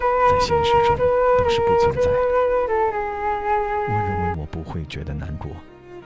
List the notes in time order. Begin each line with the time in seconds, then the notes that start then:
0.00 B4
0.48 A#4
0.98 B4
1.44 A#4
1.95 B4
2.67 A4
2.91 G#4